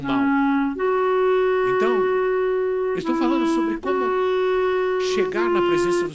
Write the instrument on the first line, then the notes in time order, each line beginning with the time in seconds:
clarinet
0.00 C#4
0.76 F#4
3.01 E4
3.83 F#4
5.33 F4